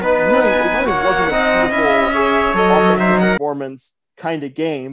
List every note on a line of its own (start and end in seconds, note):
0.00 0.85 B3
0.00 0.85 D#4
0.00 0.43 B4
0.00 0.87 B4
0.44 0.86 G#5
0.85 1.30 A#3
0.85 1.27 F#4
0.85 1.29 C#5
0.85 1.71 F#5
1.29 1.70 C4
1.29 1.69 D#4
1.29 2.13 D#5
1.69 2.53 C#4
1.69 2.11 E4
1.69 2.55 E5
2.13 2.54 G#4
2.13 2.97 C#5
2.53 3.38 F#3
2.53 2.97 A4
2.53 2.97 D#5
2.97 3.38 D#4
2.97 3.20 C5
2.97 3.18 E5
3.18 3.38 A#4
3.18 3.38 F#5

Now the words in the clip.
You really, it really wasn't a beautiful offensive performance kind of game.